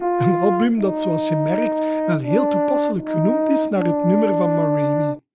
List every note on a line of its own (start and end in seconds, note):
0.00 0.70 F4
0.77 2.22 D#4
2.22 2.96 D4
2.97 3.71 D#4
3.71 5.19 D4